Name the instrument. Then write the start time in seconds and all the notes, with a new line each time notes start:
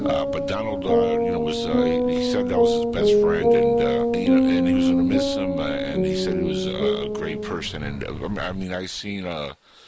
tuba
0.00 C#4
0.87 A#3
1.71 B3
2.54 A#3
2.97 G#3
3.41 A#3
4.25 C4
5.11 C#4
5.93 F#3
6.78 G#3